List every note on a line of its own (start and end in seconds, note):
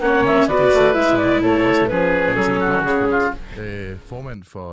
0.00 0.47 A#3
0.00 0.49 C#4
0.00 0.47 C#5
0.00 0.24 F#5
0.25 0.47 E5
0.47 0.71 B3
0.47 0.93 F#4
0.47 1.42 B4
0.47 0.93 D5
0.73 0.95 A3
0.93 1.43 G#3
0.93 1.87 E4
0.93 1.17 E5
1.17 1.40 D5
1.42 1.90 A3
1.42 1.89 A4
1.42 1.87 C#5
1.87 2.36 F3
1.87 3.32 C#4
1.87 2.59 G#4
1.87 2.34 B4
2.34 2.83 F#3
2.34 2.81 A4
2.59 3.07 F#4
2.83 3.30 C#3
2.83 3.30 G#4
3.11 3.34 F4